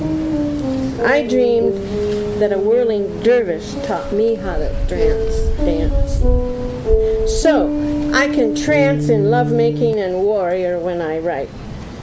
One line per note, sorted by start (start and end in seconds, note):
0.00 0.31 D#4
0.31 0.61 D4
0.61 0.92 C4
0.97 1.25 A#3
1.25 1.56 G#3
1.59 1.88 G3
1.88 3.72 G#3
3.72 4.95 C#4
4.95 5.56 A3
5.58 5.88 D4
5.88 6.19 C#4
6.21 6.83 B3
6.84 7.42 A3
7.42 8.65 D4
8.67 9.91 D3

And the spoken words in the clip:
I dreamed that a whirling dervish taught me how to dance, dance. So, I can trance in lovemaking and warrior when I write.